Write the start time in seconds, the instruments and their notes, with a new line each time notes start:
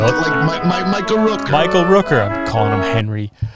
0.00 bassoon B3, clarinet D#4, oboe F#4, flute B4
0.23 bassoon A3, clarinet C#4
0.48 bassoon G#3, clarinet B3, oboe E4
0.99 clarinet A3, bassoon A3, flute C#5
1.25 bassoon G#3, clarinet C#4
1.50 bassoon F#3, clarinet F#4, oboe A4, flute D5
1.99 bassoon G#3, clarinet B3, oboe B4, flute E5
2.26 bassoon C#4, clarinet E4, oboe G#4
2.53 bassoon A#3, clarinet C#4, oboe C#5, flute F#5
2.77 flute E5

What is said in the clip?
Leo, like my, my Michael Rooker. Michael Rooker. I'm calling him Henry.